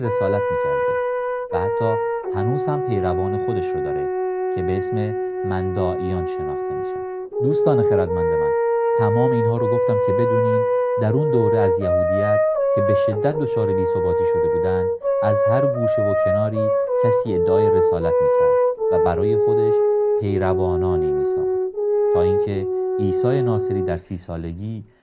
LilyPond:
\new Staff \with { instrumentName = "horn" } { \time 4/4 \tempo 4 = 80 b'2 ais'4 fis'4~ | fis'1~ | fis'4.~ fis'16 gis'4 ais'4~ ais'16~ | ais'8. b'2 ais'4 dis''16~ |
dis''8. cis''8. gis'16 ais'2~ ais'16 | cis''4 dis''4 cis''8 b'8 a'4 | b'4 a'8 gis'4. fis'4~ | fis'4 gis'4 fis'2 | }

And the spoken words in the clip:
رسالت می‌کرده و حتی هنوز هم پیروان خودش رو داره که به اسم مندائیان شناخته میشن. دوستان خردمند من تمام اینها رو گفتم که بدونین در اون دوره از یهودیت که به شدت دچار بیثباتی شده بودند از هر گوشه و کناری کسی ادعای رسالت می‌کرد و برای خودش پیروانانی میساخت. تا اینکه عیسی ناصری در سی سالگی